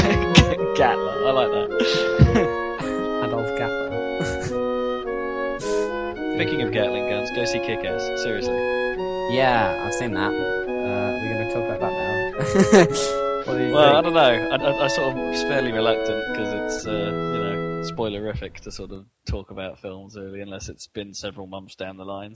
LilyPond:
<<
  \new Staff \with { instrumentName = "oboe" } { \time 4/4 \tempo 4 = 107 cis''4 dis''2 f''4 | cis''4 dis''4 f''4 fis''4 | dis''4 cis''4 b'4 fis''4 | gis''2 fis''4 gis''4 |
ais''4 gis''4 fis''4 gis''4~ | gis''4 a''4 dis''4 e''4 | fis''4 gis''4 a''4 gis''4 | fis''2 e''2 | }
  \new Staff \with { instrumentName = "horn" } { \time 4/4 gis'8 b'16 c''16 cis''2 c''4 | ais'4 gis'2 fis'4~ | fis'2 gis'4 ais'4 | dis''4 cis''2 b'4 |
cis''4. b'8 ais'4 dis''4 | cis''2 c''4 cis''4 | b'2 cis''4 gis'4 | cis''4 b'8 a'8 gis'2 | }
  \new Staff \with { instrumentName = "horn" } { \time 4/4 f'4 ais'4 gis'4 f'4~ | f'4 dis'4 cis'2 | b4 cis'4 dis'8 f'8 fis'4~ | fis'4 f'4 fis'2~ |
fis'4 f'4 fis'2 | f'4 fis'4 gis'2 | fis'4 e'2.~ | e'4 dis'4 b2 | }
  \new Staff \with { instrumentName = "tuba" } { \time 4/4 f4 g4 gis4 a4 | ais4 c'4 cis'4 ais4 | b4 ais4 gis4 dis'4 | b4 cis'4 ais4 b4 |
fis4 cis'4 dis'8 cis'8 b4 | cis'4 fis4 gis4 cis'4 | dis'4 e'4 cis'4 b4 | a4 b4 e2 | }
>>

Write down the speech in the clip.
Gatler, I like that. Adolf Gatler. Speaking of Gatling guns, go see Kick-Ass. Seriously. Yeah, I've seen that. Uh, are we're going to talk about that now. what do you Well, I don't know. I, I, I sort of was fairly reluctant because it's, uh, you know, spoilerific to sort of talk about films really, unless it's been several months down the line.